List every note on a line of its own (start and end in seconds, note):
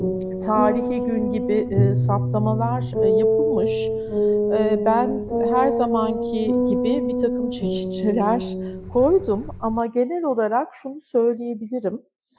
0.00 0.55 F#3
0.55 1.72 B3
1.76 2.93 B2
2.93 4.10 A3
4.10 5.27 G#3
5.30 6.45 A#3
6.45 7.60 B3
7.60 8.78 F#3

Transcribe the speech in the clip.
tarihi gün gibi e, saptamalar e, yapılmış. E, ben her zamanki gibi bir takım çekinceler koydum ama genel olarak şunu söyleyebilirim.